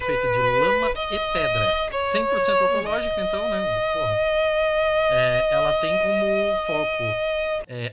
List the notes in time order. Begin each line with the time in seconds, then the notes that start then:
0.00 B4
0.95 D#5
1.91 C#5
2.85 D#5